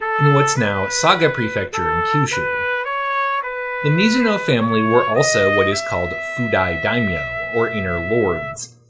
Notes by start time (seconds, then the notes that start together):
0.01 A4
0.56 B4
1.72 A4
2.31 B4
2.84 C#5
3.42 B4
4.59 C#5
5.15 D#5
5.71 E5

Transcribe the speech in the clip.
in what's now Saga Prefecture in Kyushu. The Mizuno family were also what is called Fudai daimyo, or inner lords.